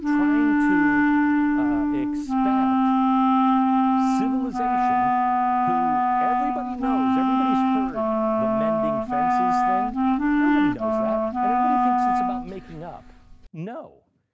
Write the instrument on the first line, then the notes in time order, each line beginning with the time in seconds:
clarinet
0.00 D4
2.25 C4
4.51 B3
6.78 C4
7.92 A3
9.06 B3
9.91 C4
10.18 D4
10.75 A3
11.32 B3